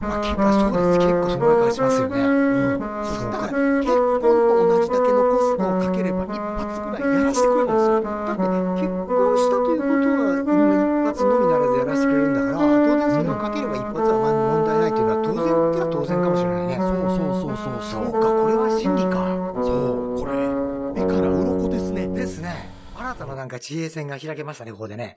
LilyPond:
\new Staff \with { instrumentName = "bassoon" } { \time 4/4 \tempo 4 = 86 gis8 g8 f4 ais8 c'8 cis'4 | gis4 cis'8 b8 ais4 b4 | fis4 gis4 cis'8 b8 a8 gis8 | fis4 b4 cis'4 d'4 |
b4 cis'4 d'4 gis4 | a2 e4 f4 | fis4 gis4 a4 fis4 | b,4 cis4 fis,2 | }